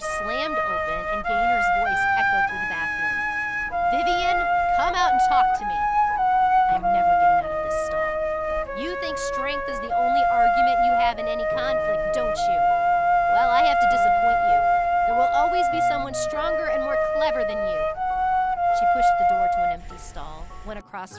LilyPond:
\new Staff \with { instrumentName = "flute" } { \time 4/4 \tempo 4 = 97 dis''2 f''4 g''4 | gis''2 f''2 | fis''4 gis''4 fis''4 f''4 | dis''2 cis''2 |
f''2 dis''2 | f''1~ | f''2 dis''2~ | dis''4 fis''4 f''2 | }